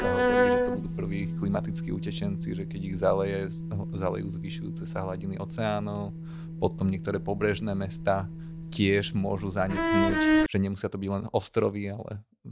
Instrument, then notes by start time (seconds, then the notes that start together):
cello
0.00 B3
0.74 E3
9.75 E4
10.11 D#4